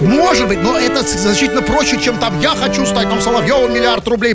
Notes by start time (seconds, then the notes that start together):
0.00 B3 F#4 B4 D5
0.51 C#4 E4 A4 E5
1.00 D4 F#5
2.03 D3
2.51 G3 B4 D5
2.98 G4 E5
3.25 A3
3.50 B3 F#4 D5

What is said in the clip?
Может быть, но это значительно проще, чем там я хочу стать там Соловьевым, миллиард рублей